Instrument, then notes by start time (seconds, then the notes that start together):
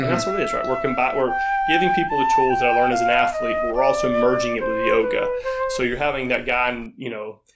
flute
0.00 E5
1.26 G5
2.08 A5
2.49 G5
2.91 F5
3.31 D#5
3.74 D5
4.59 C5
5.00 B4
5.43 C5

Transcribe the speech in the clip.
Mhm. And that's what it is, right? We're combi- we're giving people the tools that I learned as an athlete, but we're also merging it with yoga. So you're having that guy you know,